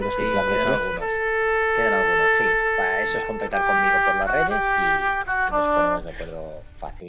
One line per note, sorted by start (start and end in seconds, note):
0.00 1.00 B4
1.00 3.50 A4
3.51 4.25 G4
4.25 4.49 F#4
4.49 5.24 G4
5.26 5.50 F#4
5.50 6.00 D4